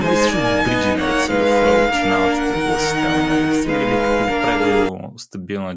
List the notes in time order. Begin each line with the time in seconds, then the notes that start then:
0.00 G#3 D#4 C5 G#5
0.30 A#3 D5
0.66 B3 D#5
0.97 A#3 C#5 F#5
1.27 G#3 B4 F5
1.89 A#3 D4 A#4
2.37 F#5
2.54 D#3 D#4
3.65 G#3 B4 F5
4.27 A#3 D4 A#4
4.59 G#4